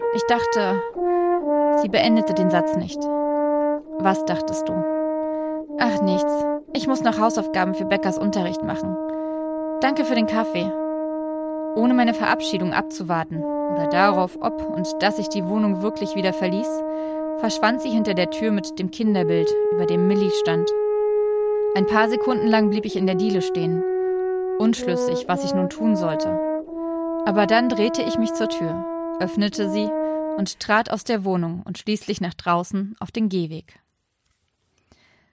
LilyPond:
\new Staff \with { instrumentName = "horn" } { \time 4/4 \tempo 4 = 63 ais'4 f'8 d'8 dis'4 d'4 | dis'2 d'4 dis'4~ | dis'1~ | dis'2 d'4 dis'4~ |
dis'1 | gis'1 | fis'2 b8 cis'8 dis'4 | e'2. dis'4 | }